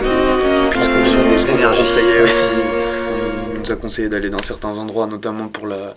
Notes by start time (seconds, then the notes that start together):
0.00 C4 D#4 F#4 D#5
0.39 A#3 C#4
0.72 A3 C4 F4 F5
1.11 D#5
1.44 A#3 C#5
1.51 A#3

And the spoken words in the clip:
nous on était. Et puis En fonction nous- des ce qu'on nous énergies. conseillait aussi, on nous, nous a conseillé d'aller dans certains endroits, notamment pour la,